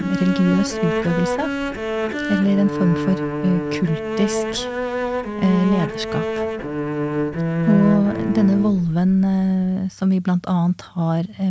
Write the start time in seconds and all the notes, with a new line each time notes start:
0.00 C#4
0.70 A3
1.05 B3
1.40 C#4
1.75 A3
2.12 D4
2.45 D3
3.86 A3
4.55 B3
5.24 G#3
5.89 A3
6.62 D3
7.34 E3
8.03 A2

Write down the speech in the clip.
religiøs utøvelse. Eller en form for kultisk lederskap. Og denne volven som vi blant annet har